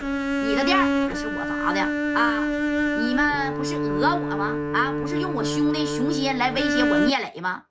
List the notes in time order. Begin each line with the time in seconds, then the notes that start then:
0.00 C#4
1.12 D4
3.31 D3
6.56 D4